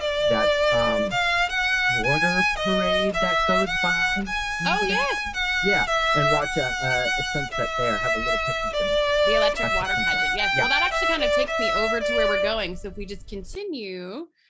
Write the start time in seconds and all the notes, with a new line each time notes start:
0.00 D5
1.10 F5
1.49 F#5
2.03 G#5
2.56 D#5
3.14 E5
3.66 F#5
4.26 G#5
5.33 F#5
5.87 E5
6.41 F#5
7.51 E5
8.73 D5
9.56 E5
9.84 F#5
10.38 G5
10.91 E5
11.18 D5
11.47 E5
12.00 D5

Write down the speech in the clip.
that um water parade that goes by. Oh yes. Yeah, and watch a, a, sunset there. Have a little picnic and the electric water pageant. Yes. Yeah. Well, that actually kind of takes me over to where we're going. So if we just continue